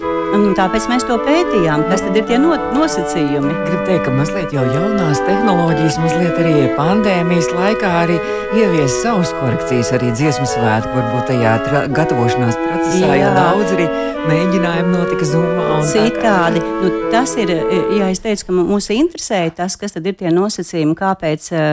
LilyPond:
<<
  \new Staff \with { instrumentName = "flute" } { \time 4/4 \tempo 4 = 106 b'4 cis''4 d''4 e''4 | fis''2 d''2 | e''4 g''4 fis''4 e''4 | dis''1 |
e''2 fis''4 gis''4 | e''4 fis''4 gis''4 fis''4 | e''4 d''4 cis''4 d''4 | e''8 d''8 cis''4 b'4 cis''4 | }
  \new Staff \with { instrumentName = "clarinet" } { \time 4/4 gis'4 a'4. gis'8 a'4~ | a'2 b'2 | g'2 c''8 b'4 a'8 | b'1~ |
b'2 dis''8 cis''8 dis''4 | cis''4 b'2 cis''4~ | cis''4 b'4 ais'4 b'4~ | b'4. a'4 gis'8 a'4 | }
  \new Staff \with { instrumentName = "viola" } { \time 4/4 e'2 d'4 cis'4 | d'1 | c'4 d'4 e'8 dis'8 e'4 | fis'2 gis'4 a'8 fis'8 |
gis'2 b'8 a'8 gis'4~ | gis'4 fis'4 e'4 cis'4~ | cis'4 d'8 e'8 fis'2 | e'1 | }
  \new Staff \with { instrumentName = "bassoon" } { \time 4/4 e4 a4 b4 a8 g8 | fis8 e8 d4 g2 | c'4 b4 a8 b8 c'4 | b2 gis4 b4 |
e2 b4 c'4 | cis'4 dis'4 e'4 ais4~ | ais4 b4 fis4 b8 a8 | gis4 a4 e4 a4 | }
>>